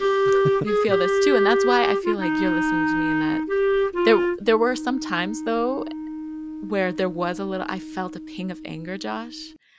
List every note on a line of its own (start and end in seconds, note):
0.00 0.63 G4
0.64 0.86 G#4
0.88 2.03 G4
2.03 2.14 F4
2.18 3.47 D#4
3.47 3.90 G4
3.93 4.36 F4
4.36 9.56 D#4